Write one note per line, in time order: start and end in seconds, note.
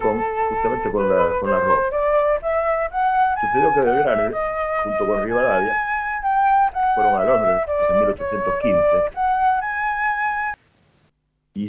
0.00 0.96 A4
0.96 1.44 B4
1.45 1.91 C5
1.91 2.39 D5
2.42 2.90 E5
2.90 3.35 F#5
3.35 3.83 G#5
3.84 4.06 F#5
4.06 4.30 E5
4.31 5.27 D#5
5.28 6.22 G#5
6.22 6.70 G5
6.73 7.18 F#5
7.18 7.66 E5
7.66 8.14 D5
8.18 8.61 C#5
8.61 9.09 D5
9.14 9.60 F#5
9.60 10.54 G#5